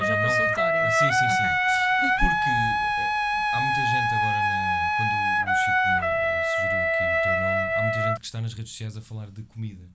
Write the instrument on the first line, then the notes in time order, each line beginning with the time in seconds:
trumpet
0.00 D#5
0.56 E5
1.09 F#5
2.18 G#5
5.46 F#5
6.01 E5